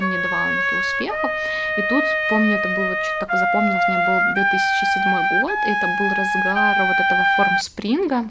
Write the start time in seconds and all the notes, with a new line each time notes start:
0.00 C#5
1.09 D#5
3.28 F5
4.35 G5
5.46 G#5
6.55 G5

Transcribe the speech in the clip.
не давало никаких успехов, и тут, помню, это был вот что-то так запомнилось, мне был 2007 год, и это был разгар вот этого форм спринга,